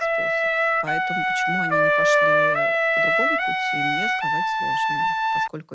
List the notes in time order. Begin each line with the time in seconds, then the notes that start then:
0.00 E5
0.86 F#5
1.70 D5
2.55 E5
3.38 F#5
4.21 A5